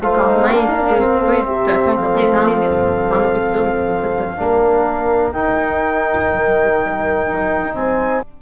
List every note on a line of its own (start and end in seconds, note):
0.00 0.48 A3
0.00 0.25 F4
0.00 0.50 C5
0.00 1.45 F5
0.25 0.50 D#4
0.50 0.97 A#3
0.50 0.98 D4
0.50 1.19 A#4
0.97 1.46 C4
0.97 4.36 C4
1.19 1.44 A4
1.45 1.97 C3
1.45 1.94 G4
1.45 1.94 E5
1.95 4.39 F3
1.95 4.37 A4
1.95 5.32 F5
4.36 5.34 A#3
4.36 5.33 D4
4.36 7.77 A#4
5.32 8.23 D#4
5.32 6.31 D#4
5.32 7.74 G5
6.34 7.26 D#3
7.26 7.74 D#4
7.74 8.22 C4
7.74 8.23 C5
7.74 8.22 G#5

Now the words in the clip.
sais, le corps humain, Non, tu vrai, peux, tu vrai. faire un Il y certain a temps sans nourriture, mais tu peux pas te toffer euh, comme 18 semaines sans nourriture.